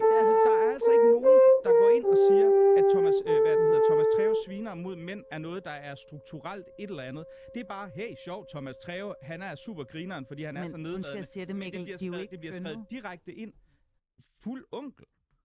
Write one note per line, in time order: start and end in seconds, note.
0.00 0.78 A4
0.81 1.22 A#4
1.23 1.63 C5
1.65 2.03 A#4
2.03 3.24 G4
3.25 4.46 A4
4.46 12.97 C5